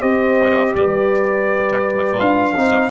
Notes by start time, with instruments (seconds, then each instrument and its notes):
0.00 tuba C4, trombone G4, horn C5, trumpet D#5
0.75 tuba G3, horn B4, trumpet D5
2.17 tuba D4, trombone F4, trumpet F5
2.55 tuba C4, trombone D#4, horn C5